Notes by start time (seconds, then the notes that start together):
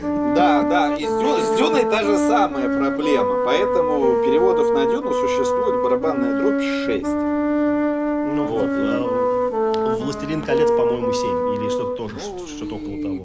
0.00 D4
1.00 A3
2.00 D4
2.49 C#4
3.01 B3
4.00 A#3
5.00 B3
5.99 C#4
7.01 D4
8.54 C#4
9.01 B3
9.50 A3
9.98 G#3
10.47 A#3
10.98 B3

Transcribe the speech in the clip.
Да, да, и с, Дю... с Дюной та же самая проблема. Поэтому переводов на Дюну существует барабанная дробь 6. Ну вот. И... А, Властелин колец, по-моему, 7 или что-то тоже, ну, что-то около того.